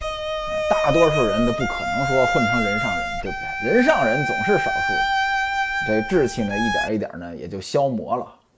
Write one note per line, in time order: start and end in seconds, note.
0.01 1.60 D#5
1.60 3.22 F5
3.25 6.49 G5
6.49 6.88 G#5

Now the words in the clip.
啊，大多数人都不可能说混成人上人，对不对？人上人总是少数的，这志气呢，一点一点呢也就消磨了，